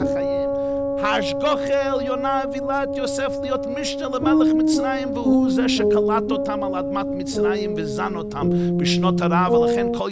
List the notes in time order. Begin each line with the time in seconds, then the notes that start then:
0.00 C#4
4.22 D#4
4.72 C#4
5.23 C4
5.76 G#3
6.27 C#4
7.33 G#3
8.41 F3
9.46 A#3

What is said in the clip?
החיים. ההשגוחה העליונה הבילה את יוסף להיות משנה למלך מצרים, והוא זה שקלט אותם על אדמת מצרים וזן אותם בשנות הרעב, ולכן כל